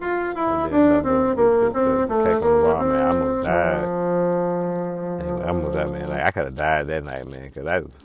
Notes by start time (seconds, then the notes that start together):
0.00 F4
0.35 E4
0.71 D4
1.03 C4
1.35 A#3
1.73 C4
2.08 A3
2.40 A#3
2.77 C4
3.46 F3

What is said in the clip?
And then number the the, the, the cake on the wall, man. I almost died. I almost died, man. Like I could have died that night, man, because I